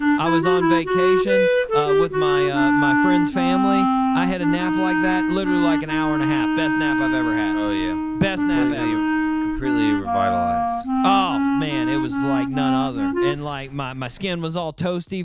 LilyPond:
\new Staff \with { instrumentName = "clarinet" } { \time 4/4 \tempo 4 = 144 d'8 e'8 fis'8 e'8 fis'4 b'4 | a'8 g'8 fis'4 d'2 | c'2~ c'8 d'8 dis'4~ | dis'4 d'4 dis'2~ |
dis'1 | d'4 dis'2 d'4 | ais2 c'4 cis'4 | dis'4 cis'4 c'4 cis'8 f'8 | }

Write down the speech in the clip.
I was on vacation uh, with my uh, my friend's family. I had a nap like that, literally like an hour and a half. Best nap I've ever had. Oh yeah. Best nap completely, ever. Completely revitalized. Oh man, it was like none other, and like my, my skin was all toasty